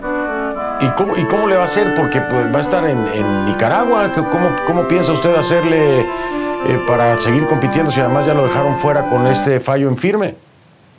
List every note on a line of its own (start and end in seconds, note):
0.00 0.26 B3
0.00 0.28 D4
0.00 0.54 F#4
0.00 1.04 D5
0.26 0.52 A3
0.26 0.54 C#4
0.54 1.05 G#3
0.54 1.06 B3
0.54 1.06 E4
1.04 1.56 A3
1.04 1.58 E4
1.04 2.64 A4
1.04 1.56 C#5
1.56 2.09 D3
1.56 3.16 D4
1.56 3.18 F#5
2.11 2.37 D4
2.37 2.62 C#4
2.62 2.88 B3
2.62 3.69 B4
2.92 3.16 A3
3.16 3.69 G3
3.16 3.69 F4
3.16 4.76 G5
3.69 4.21 C4
3.69 4.20 E4
3.69 4.21 C5
4.20 4.74 B3
4.20 4.59 D4
4.20 4.74 D5
4.59 5.25 G4
4.74 5.25 C4
4.74 6.31 C5
4.74 5.28 E5
5.25 5.77 F3
5.25 7.91 F4
5.25 7.38 A5
5.81 6.06 F4
6.06 6.29 E4
6.29 6.56 D4
6.29 7.88 D5
6.58 6.84 C4
6.84 7.10 A#3
7.13 7.37 A3
7.37 7.62 A#3
7.37 8.44 G5
7.62 7.89 G3
7.88 8.43 C4
7.88 8.41 E4
7.88 8.94 C5
8.41 9.21 F3
8.41 8.93 F4
8.41 8.95 A5
8.94 9.47 D4
8.94 9.47 B4
8.94 9.47 G5
9.24 9.47 G3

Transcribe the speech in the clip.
¿Y cómo, ¿Y cómo le va a hacer? Porque pues, va a estar en, Nicaragua. ¿Cómo, ¿Cómo, piensa usted hacerle eh, para seguir compitiendo si además ya lo dejaron fuera con este fallo en firme?